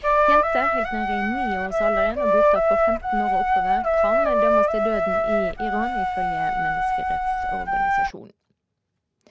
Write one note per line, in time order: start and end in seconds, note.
0.02 0.42 D5
0.42 0.84 E5
0.84 1.69 F#5
1.70 2.12 E5
2.15 2.55 D5
2.55 2.97 E5
3.01 3.84 F#5
3.84 4.25 E5
4.25 4.67 D5
4.67 5.52 E5
5.56 7.65 F#5
7.65 8.08 G5